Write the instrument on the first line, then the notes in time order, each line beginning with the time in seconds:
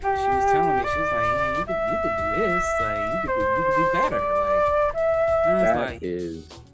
flute
0.02 G4
0.83 D5
1.67 E5
3.27 C5
4.10 D5
4.93 E5